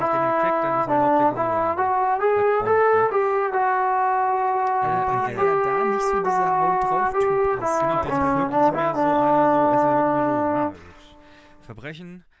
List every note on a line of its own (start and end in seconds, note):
0.00 0.88 E4
0.88 1.32 D4
1.36 1.77 E4
1.77 2.20 F#4
2.20 2.65 G#4
2.65 3.10 A4
3.11 3.53 G4
3.53 5.32 F#4
5.37 6.24 G4
6.24 7.13 F#4
7.13 7.58 G4
7.60 8.05 E4
8.08 8.50 C#4
8.50 8.73 D4
8.73 8.94 E4
8.94 10.73 D4